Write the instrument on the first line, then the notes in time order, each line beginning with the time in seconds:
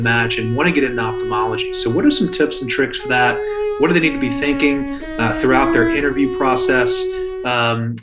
viola
0.01 F#4
3.00 G#4
4.00 C#4
5.01 D#4
5.49 E4
5.99 F#4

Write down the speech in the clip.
match and want to get into ophthalmology. So, what are some tips and tricks for that? What do they need to be thinking uh, throughout their interview process? Um,